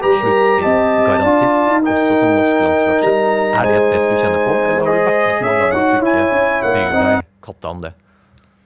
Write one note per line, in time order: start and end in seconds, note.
0.00 0.63 G3
0.00 1.21 G4
0.00 0.15 B4
0.00 0.61 A#5
0.19 0.61 A#4
0.61 1.23 C4
0.61 1.20 D#5
0.61 1.81 A5
1.20 1.66 D4
1.20 1.82 F4
1.20 1.80 D5
1.66 3.01 D#4
1.82 4.82 D#4
1.82 3.60 A#4
1.82 3.02 G5
3.01 3.61 G3
3.01 3.62 A#5
3.60 5.41 G#3
3.60 5.40 C5
3.60 4.83 G#5
4.84 5.74 G#4
4.84 5.42 D#5
5.41 5.71 C#4
5.41 6.91 C#5
5.41 5.71 E5
5.71 5.99 D#4
5.71 6.01 F#4
5.71 6.01 F#5
5.99 6.29 E4
5.99 6.91 E4
5.99 6.62 G#5
6.31 6.61 C#4
6.62 6.91 A#3
6.62 7.21 F#5
6.91 7.21 C4
6.91 7.21 D#4
6.91 7.21 D#5